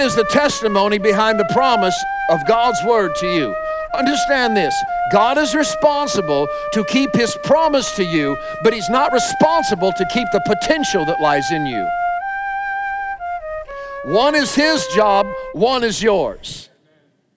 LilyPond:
\new Staff \with { instrumentName = "flute" } { \time 4/4 \tempo 4 = 123 d''4 cis''4 d''8 e''8 f''4 | g''4 f''4 d''4 dis''4 | f''4 g''4 f''4 dis''4 | d''1 |
dis''2 f''4 g''4 | f''2 g''2 | f''4 g''2 f''8 dis''8 | cis''2 c''2 | }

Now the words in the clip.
is the testimony behind the promise of God's word to you. Understand this God is responsible to keep his promise to you, but he's not responsible to keep the potential that lies in you. One is his job, one is yours.